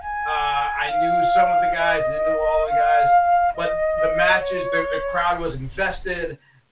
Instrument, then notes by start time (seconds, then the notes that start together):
flute
0.00 G#5
0.87 F5
1.77 D#5
2.64 F5
3.54 D#5
4.39 C#5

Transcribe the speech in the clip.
Uh, I knew some of the guys, didn't know all the guys, but the matches, the, the crowd was invested.